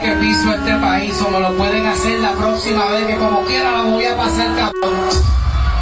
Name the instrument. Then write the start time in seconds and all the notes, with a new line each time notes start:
clarinet
0.01 D#4
0.52 C#4
1.06 F#4
2.62 G#4
3.11 F#4
4.18 E4
4.69 F#4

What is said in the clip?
que piso este país o me lo pueden hacer la próxima vez que como quiera la voy a pasar cabrón.